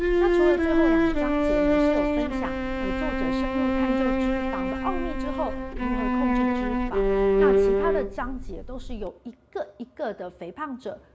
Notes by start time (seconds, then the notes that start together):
0.00 F4
0.58 E4
1.14 D4
2.29 C4
5.77 B3
6.92 G3